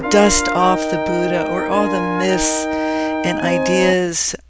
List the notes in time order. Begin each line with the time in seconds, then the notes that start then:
0.00 D4 F4 A#4 F5
0.58 D#4 G5
1.71 D4 F4 G#5
2.27 D#4 G5
3.38 C4 C5 G#5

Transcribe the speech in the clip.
dust off the Buddha or all the myths and ideas